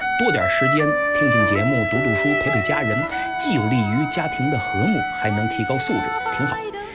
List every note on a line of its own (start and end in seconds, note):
0.00 0.38 F#5
0.40 0.78 E5
0.79 1.55 D5
1.55 3.08 E5
3.11 6.57 F#5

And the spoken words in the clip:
多点时间听听节目、读读书、陪陪家人，既有利于家庭的和睦，还能提高素质，挺好。”